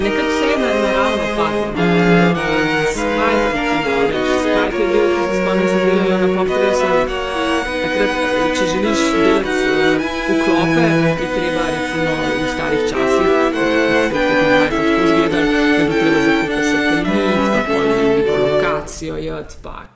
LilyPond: <<
  \new Staff \with { instrumentName = "violin" } { \time 4/4 \tempo 4 = 102 dis''2. f''4 | fis''4 f''2 dis''4 | cis''2. dis''8 e''8 | fis''2. e''4 |
fis''4 gis''2 fis''4~ | fis''2 e''4 fis''4 | g''4 e''4 fis''4 g''4 | fis''4 e''2 d''4 | }
  \new Staff \with { instrumentName = "violin" } { \time 4/4 ais'4 c''2 gis'4 | ais'4 b'4 ais'8 gis'8 fis'8 gis'8 | ais'2. b'4 | cis''4 b'2~ b'8 a'8 |
b'1~ | b'4. a'8 g'4 c''4 | b'4 a'2.~ | a'4 b'4 a'2 | }
  \new Staff \with { instrumentName = "viola" } { \time 4/4 g'2 gis'4 d'4 | dis'2 d'8 cis'8 dis'4 | f'4 fis'2.~ | fis'8 e'8 dis'2 e'4 |
fis'4 e'2 dis'4~ | dis'2 e'2 | d'4 e'4 d'4 e'4 | d'4. cis'16 b16 cis'4 fis'4 | }
  \new Staff \with { instrumentName = "cello" } { \time 4/4 dis'4 c'4 gis4 f4 | dis4 gis4 ais4 b4 | ais4 fis2 b4 | ais4 b2 cis'4 |
dis'4 e'4 e4 b4~ | b2 c'8 b8 a4 | b4 cis'4 d'4 cis'4 | d'4 g4 a4 d4 | }
>>